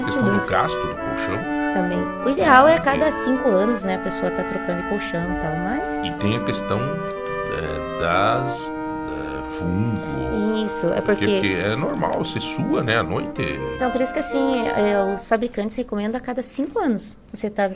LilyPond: <<
  \new Staff \with { instrumentName = "flute" } { \time 4/4 \tempo 4 = 126 b'8 cis''8 d''4 e''4 fis''4 | d''4 e''4 cis''4 d''4 | e''2. fis''4~ | fis''4 d''2. |
dis''4 f''4 g''2~ | g''1~ | g''1~ | g''4 f''2 g''4 | }
  \new Staff \with { instrumentName = "oboe" } { \time 4/4 fis'4 b'4 a'2~ | a'4 b'4 a'4. gis'8 | a'1~ | a'4 b'2 d''4 |
c''4 ais'2.~ | ais'1~ | ais'1 | c''2 ais'2 | }
  \new Staff \with { instrumentName = "clarinet" } { \time 4/4 d'8 e'8 fis'4 e'4 d'4~ | d'8 cis'8 b4 e'4 d'4 | cis'2. d'4~ | d'2 g'2~ |
g'4 f'4 dis'2~ | dis'1~ | dis'1~ | dis'2 d'4 ais4 | }
  \new Staff \with { instrumentName = "bassoon" } { \time 4/4 b2 cis'4 d'4 | fis4 gis4 a4 b4 | a2. d'4 | d4 g2 b4 |
c'4 d'4 dis'2 | dis1~ | dis2 dis'4. d'8 | c'8 ais8 gis4 ais4 dis4 | }
>>